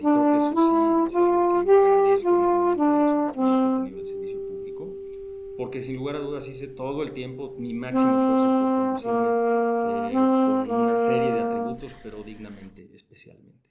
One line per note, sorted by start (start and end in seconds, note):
0.00 0.52 D4
0.52 1.08 E4
1.10 1.64 F4
1.64 2.19 G4
2.20 2.75 F4
2.75 3.31 D4
3.33 3.88 C4
3.88 7.88 G4
7.88 8.99 C4
9.01 10.11 A#3
10.11 10.66 C4
10.66 11.77 A#3